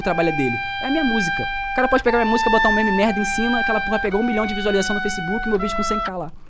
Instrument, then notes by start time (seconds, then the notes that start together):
oboe
0.00 G5
2.05 A5
3.06 G5
4.10 F#5
5.58 E5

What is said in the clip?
o trabalho é dele. É a minha música. O cara pode pegar minha música, botar um meme merda em cima, aquela porra pegou um milhão de visualização no Facebook meu vídeo com 100k lá.